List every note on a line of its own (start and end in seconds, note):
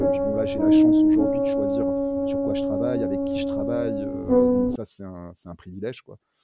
0.00 0.58 C#4
0.58 1.17 D#4
1.17 4.29 C#4
4.29 4.73 B3